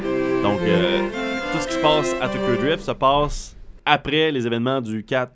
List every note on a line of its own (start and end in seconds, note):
0.00 0.57 C3
0.00 0.57 E4
0.00 0.55 G4
0.00 1.12 C5
0.57 0.84 F3
0.57 1.12 F4
0.57 0.81 A4
0.81 1.09 G3
0.81 1.09 A#4
1.09 1.36 A3
1.09 1.39 C4
1.09 2.75 C5
1.09 1.66 F5
1.39 1.67 B3
1.39 1.68 D4
1.66 2.22 C4
1.66 1.92 E4
1.66 2.21 E5
1.92 2.19 F4
2.22 2.77 G3
2.22 2.79 G4
2.22 2.78 D5